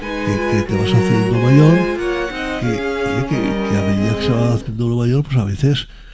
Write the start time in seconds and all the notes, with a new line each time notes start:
0.00 G#3 D#4 B4 G#5
0.35 F4
0.66 F#3 F#4 A#4 A#5
1.32 G#3 C5 G#5
1.64 F4
1.96 A#3 C#5 F#5
2.29 C4 D#4 D#5
2.61 C#4 G#4 F5
3.28 G3 A#4 D#5
3.95 G#3 C4 G#4